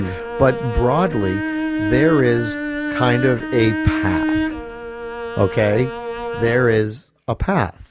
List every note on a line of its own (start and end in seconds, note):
0.00 1.11 A#3
1.11 2.23 D#4
2.23 3.37 D4
3.39 4.50 D#4
4.50 6.77 A#3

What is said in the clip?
Mm. But broadly, there is kind of a path, okay. There is a path.